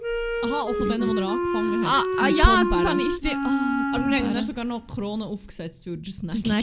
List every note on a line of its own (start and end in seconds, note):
0.00 0.64 A#4
0.64 0.95 G#4
0.97 1.25 F#4
1.25 1.89 F4
1.91 2.54 F#4
2.54 3.18 F4
3.20 4.48 C#4